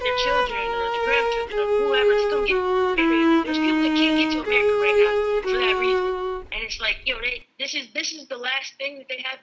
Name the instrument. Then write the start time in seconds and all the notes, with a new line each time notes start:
violin
0.00 B4
0.49 A#4
1.51 G#4
2.49 F#4
2.96 E4
3.46 D#4
4.44 G#4
5.44 F#4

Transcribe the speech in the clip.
their children or their grandchildren or whoever to come get. There's people that can't get to America right now for that reason, and it's like, yo, they this is this is the last thing that they have